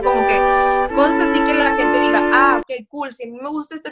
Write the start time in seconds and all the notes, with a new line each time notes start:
0.00 B3 G4 D5 G5
0.87 C#4 E4 A4 A5
1.76 D4 F4